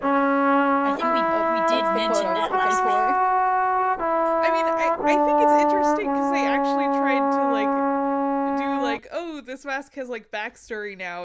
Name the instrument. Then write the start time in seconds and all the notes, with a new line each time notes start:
trombone
0.01 C#4
0.99 E4
2.51 F#4
3.99 E4
5.01 D4
6.00 C#4